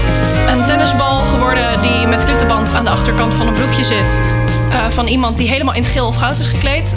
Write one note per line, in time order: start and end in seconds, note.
0.00 0.56 C4
0.00 0.56 D#4
0.00 0.29 G#4
0.00 0.58 D#5
0.34 0.57 F#4
0.57 1.69 C#4
0.57 1.15 C#4
0.57 1.13 F4
0.57 1.14 F5
1.15 1.43 G3
1.15 1.74 A#4
1.15 2.27 D#5
1.45 1.68 F3
1.68 1.96 G3
1.68 2.82 F4
1.75 2.28 C4
2.01 2.27 A3
2.27 2.55 A#3
2.27 2.84 C#4
2.27 3.39 C#5
2.56 2.84 G#3
2.82 3.40 G3
2.82 5.10 D#4
2.82 3.38 A#4
3.38 5.08 G#3
3.38 5.06 G#4
3.38 5.07 C5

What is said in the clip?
een tennisbal geworden die met klittenband aan de achterkant van een broekje zit. Eh, van iemand die helemaal in het geel of goud is gekleed.